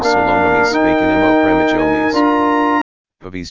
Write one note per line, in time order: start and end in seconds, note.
0.00 0.71 A#3
0.00 0.71 D4
0.00 2.81 A#4
0.00 0.73 F5
0.71 2.12 D#4
0.71 1.77 G5
1.77 2.12 G#5
2.13 2.81 D4
2.13 2.81 F4
2.13 2.81 A#5